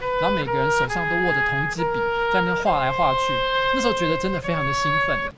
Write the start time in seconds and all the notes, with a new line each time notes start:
0.00 B4
0.46 A#4
0.87 G#4
1.78 A#4
2.66 C5
4.42 C#5